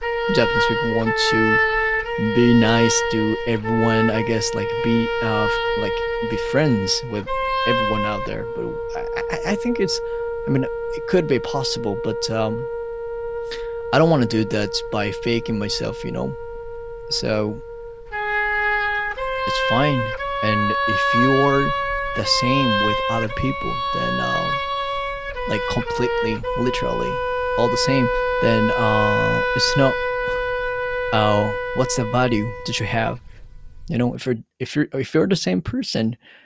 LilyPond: \new Staff \with { instrumentName = "oboe" } { \time 4/4 \tempo 4 = 58 ais'4 a'4 ais'4. a'8 | ais'2. c''4 | ais'1~ | ais'1~ |
ais'4. gis'4 c''4 cis''8~ | cis''4. c''4 cis''4.~ | cis''8 b'8 ais'8 b'2~ b'8~ | b'1 | }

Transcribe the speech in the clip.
Japanese people want to be nice to everyone, I guess, like be uh like be friends with everyone out there. But I, I, think it's I mean it could be possible, but um I don't want to do that by faking myself, you know. So it's fine. And if you're the same with other people, then uh, like completely, literally, all the same, then uh, it's not. Uh, what's the value that you have? You know, if you're if you're if you're the same person,